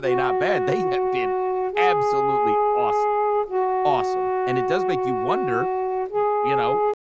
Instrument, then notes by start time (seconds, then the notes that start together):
saxophone
0.00 F#4
1.71 G#4
3.47 F#4
6.09 G#4